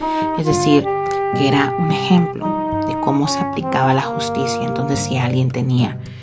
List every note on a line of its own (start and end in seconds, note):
0.00 0.41 D#4
0.42 0.81 F4
0.81 2.35 G4
2.38 3.19 D#4
3.19 3.59 C#4
3.59 4.00 C4
4.00 5.23 A#3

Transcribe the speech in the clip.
Es decir, que era un ejemplo de cómo se aplicaba la justicia. Entonces, si alguien tenía